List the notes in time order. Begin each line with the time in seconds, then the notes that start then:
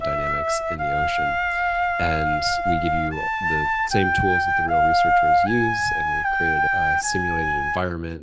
0.00 E5
0.78 F5
3.10 A5
3.90 G5
4.68 F5
5.46 G#5
6.24 G5
7.02 G#5